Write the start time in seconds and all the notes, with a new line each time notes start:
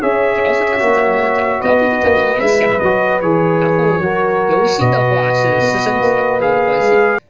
0.00 C#4 G#4 C#5 E5
0.78 A#3 F#4
1.59 B3 B4 D#5
2.02 A#3
2.39 G#3 E4 E5
2.79 F#3 F#4 D#5
3.21 E3 G#4 C#5
3.98 F#3 F#4 A#4
4.79 B2 B4 D#5
5.60 B3
6.00 A#3
6.40 G#4 F5
6.79 G#3